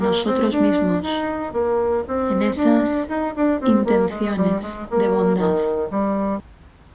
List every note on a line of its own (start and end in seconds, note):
0.00 0.24 A#3
0.26 0.51 C4
0.51 1.03 D4
1.03 1.52 D#4
1.52 2.03 A#3
2.07 2.55 C4
2.55 3.07 D4
3.08 3.34 D#4
3.36 3.60 D4
3.60 3.84 C4
3.84 4.09 A#3
4.09 4.34 G#3
4.36 4.61 G3
4.61 4.87 G#3
4.90 5.37 A#3
5.37 5.88 D#3
5.90 6.40 G3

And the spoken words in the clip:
nosotros mismos en esas intenciones de bondad